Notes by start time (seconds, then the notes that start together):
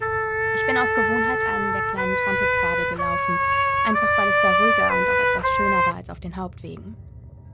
0.00 A4
1.97 B4
2.98 C#5
3.93 D5
4.89 B4
5.42 C5